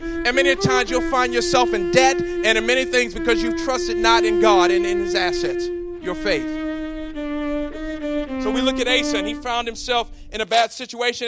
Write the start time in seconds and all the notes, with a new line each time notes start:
0.00 E4
0.32 F4
0.56 G4
0.87 E4
1.15 F4
3.16 E4
3.73 F4
6.01 D#4
7.14 D4
7.73 D#4
8.00 D4
8.27 C4
8.86 D4